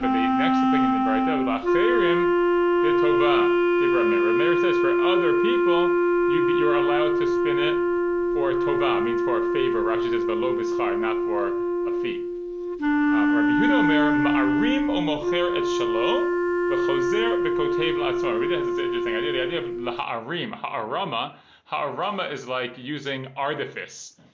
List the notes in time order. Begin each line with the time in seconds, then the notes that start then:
0.00 C4
1.62 F4
12.79 D4
15.19 F4